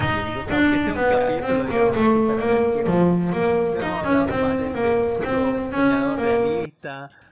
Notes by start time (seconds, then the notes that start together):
0.00 D#4
0.50 D4
0.95 B3
1.42 C4
1.70 A#3
1.94 A3
2.39 A#3
2.86 F3
3.32 A#3
3.81 D#4
4.04 C#4
4.29 C4
4.74 A#3
5.24 C4
5.71 C#4
6.17 A#3